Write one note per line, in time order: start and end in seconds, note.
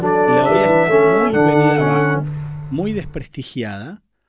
0.00 0.44 F#3
0.00 0.88 D4
0.00 0.45 A4
0.00 0.44 D5
0.44 0.66 G3
0.44 0.91 B4
0.44 1.32 E5
0.66 0.87 E3
0.87 1.31 A3
0.87 1.32 C#4
0.87 2.24 A4
1.32 2.21 D3
1.32 1.77 D4
1.32 2.21 F#5
1.79 2.24 C#4